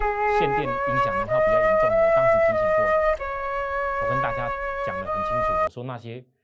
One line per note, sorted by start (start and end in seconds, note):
0.00 0.63 G#4
0.63 1.26 C#5
1.27 1.89 D#5
1.89 2.52 E5
2.52 3.15 D#5
3.18 5.04 C#5
5.04 5.67 D#5